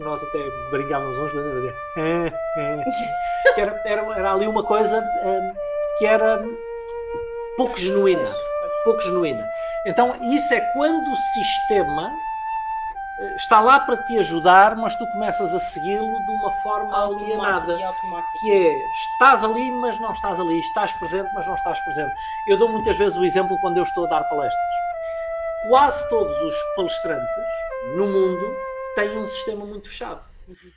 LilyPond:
\new Staff \with { instrumentName = "flute" } { \time 4/4 \tempo 4 = 65 d''2~ d''8 e''8 f''4 | e''4 f''4 d''4 ais'4~ | ais'8 c''8 d''4 e''4 f''8. g''16~ | g''4 a''4 g''2 |
f''4 g''4. gis''8 a''4~ | a''2. g''4 | a''4 g''4 f''4 e''4 | d''4 e''4 c''2 | }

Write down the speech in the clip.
nós até brincávamos uns, mas fazia. que era, era, era ali uma coisa. Um, que era pouco genuína. Pouco genuína. Então, isso é quando o sistema eh, está lá para te ajudar, mas tu começas a segui-lo de uma forma alienada. Que é, estás ali, mas não estás ali. Estás presente, mas não estás presente. Eu dou muitas vezes o exemplo quando eu estou a dar palestras. Quase todos os palestrantes no mundo têm um sistema muito fechado. Uhum.